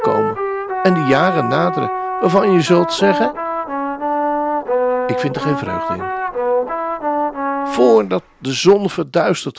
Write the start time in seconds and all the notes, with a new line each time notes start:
0.00 A4
0.35 G4
0.68 F#4
2.65 E4
3.01 D4
3.35 E4
3.67 C#4
3.99 D4
4.67 B3
5.39 C#4
5.65 E4
5.99 F#4
6.32 B3
6.68 E4
7.00 D4
7.33 C#4